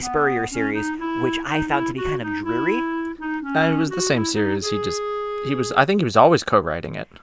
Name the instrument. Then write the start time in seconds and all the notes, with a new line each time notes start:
clarinet
0.00 B3
0.51 C#4
0.72 D#4
0.97 E4
1.46 D#4
1.68 E4
1.95 F#4
2.20 D#4
2.42 E4
3.18 D#4
3.41 C#4
3.88 F#4
4.13 E4
4.32 D#4
4.60 G#4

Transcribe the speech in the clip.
Spurrier series, which I found to be kind of dreary. Uh, it was the same series. He just he was. I think he was always co-writing it.